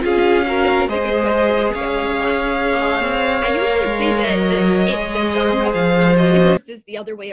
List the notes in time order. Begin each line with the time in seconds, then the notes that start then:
0.00 C#4 F4 G#4 F5
0.46 F#4 A#4
0.88 G#3 G#4 C5 D#5
1.73 C#4 C#5 F5
3.01 C4
3.41 A#3 A#4
3.85 G#3
4.24 F#3 D#5
4.90 G#3 G#4
5.33 C5
5.74 F3 F5
6.17 F#4 D#5